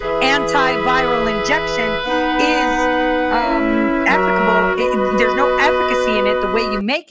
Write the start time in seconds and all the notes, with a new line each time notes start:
0.00 E3 G#4 B4 E5
2.02 B3 D#4 F#5
3.39 C#4 E4 E5
4.08 F#3 F#4 A#4
4.74 B3 B4 D#5